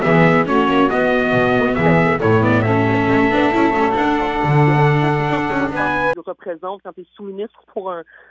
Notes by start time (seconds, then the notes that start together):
0.00 E3 B3 G#4 E5
0.45 A3 C#4 F#4 C#5
0.67 A#3
0.89 B3 D#5
1.32 B2
1.75 E3 G#4 E5
2.17 A2 A3 E4 C#5
2.41 B3 D5
2.61 C#4 A4 E5
3.08 A3
3.30 B3 D4
3.52 C#4 E4
3.70 A3 C#4
3.91 D4 F#5
3.97 D4
4.43 D3
5.29 D4
5.49 C#4
5.71 B3 B4 G#5